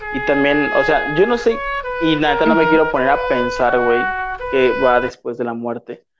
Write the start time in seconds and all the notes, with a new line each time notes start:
0.00 G#4
1.49 C#5
1.83 B4
2.24 A#4
2.94 B4
3.65 F#4
4.39 B4